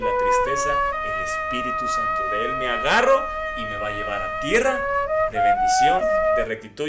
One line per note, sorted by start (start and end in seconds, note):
0.00 0.45 B4
0.45 0.91 C#5
0.92 4.61 D#5
4.62 5.06 C#5
5.06 5.29 D#5
5.34 5.54 F5
5.54 5.98 F#5
5.98 6.44 D#5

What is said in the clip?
la tristeza. El Espíritu Santo de Él me agarro y me va a llevar a tierra de bendición, de rectitud.